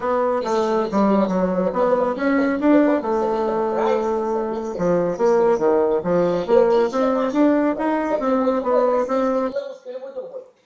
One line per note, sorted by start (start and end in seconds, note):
0.00 0.42 B3
0.44 0.87 A3
0.91 1.28 G3
1.28 1.71 F#3
1.72 2.15 B3
2.16 2.59 C#4
2.59 3.02 D4
3.02 4.74 A3
4.77 5.17 F3
5.17 5.58 A#3
5.58 6.01 D#3
6.03 6.46 F3
6.46 6.89 A#3
6.91 7.32 C4
7.32 7.75 D4
7.78 8.19 D#4
8.19 8.62 C4
8.62 9.05 B3
9.07 9.50 C4